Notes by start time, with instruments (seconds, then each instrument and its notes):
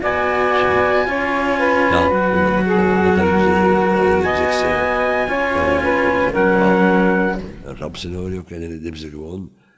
0.00 cello B3 F#4, saxophone D5, trumpet G#5
1.05 cello C#4 F4, saxophone C#5
1.58 saxophone B4
2.10 cello F#3 F#4, trumpet F#5
2.65 saxophone G#4
3.18 saxophone A#4
4.22 cello B3, saxophone D#5, trumpet G#5
5.27 cello C#4 F4, saxophone C#5
5.83 saxophone B4
6.32 cello F#3 C#4, saxophone A#4, trumpet F#5